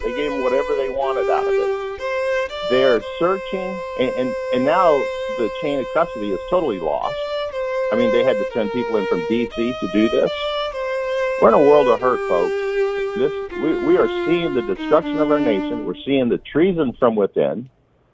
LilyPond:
\new Staff \with { instrumentName = "violin" } { \time 4/4 \tempo 4 = 120 b'2 g'2 | c''4 d''4 c''2~ | c''1~ | c''2 d''4 c''4~ |
c''4 ais'2 dis''4~ | dis''8 d''4 c''4. b'4 | g'2. f'4~ | f'4. dis'8 d'2 | }